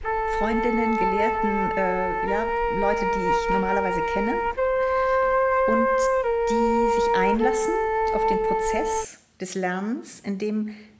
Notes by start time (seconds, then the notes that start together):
0.03 A4
2.26 A#4
4.56 C5
6.23 A#4
7.38 A4